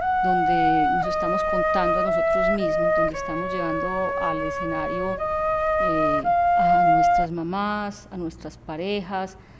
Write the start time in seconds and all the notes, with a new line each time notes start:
0.00 F#5
1.03 D#5
2.05 E5
2.58 D#5
3.12 C#5
5.17 D#5
6.23 F5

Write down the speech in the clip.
donde nos estamos contando a nosotros mismos, donde estamos llevando al escenario eh, a nuestras mamás, a nuestras parejas,